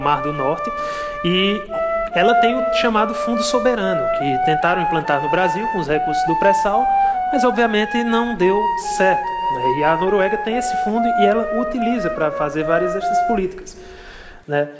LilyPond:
\new Staff \with { instrumentName = "flute" } { \time 4/4 \tempo 4 = 143 d''1 | e''4 f''4 e''4 d''4~ | d''4 e''4 fis''4 gis''4 | a''2 fis''4 a''4 |
g''4 fis''4 gis''2 | ais''4 gis''4 ais''2 | gis''4 fis''4 f''4 dis''4 | f''8 dis''8 cis''4 dis''4 f''4 | }